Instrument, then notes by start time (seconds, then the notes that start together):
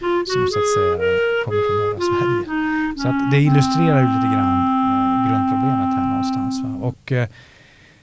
clarinet
0.01 F4
0.26 F#4
0.50 G#4
0.97 A#4
1.47 G#4
1.96 F4
2.45 D#4
2.94 C#4
3.41 C4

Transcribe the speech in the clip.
som så att säga kommer från norra Sverige. Så att det illustrerar ju lite grann eh, grundproblemet här någonstans. Va? Och eh,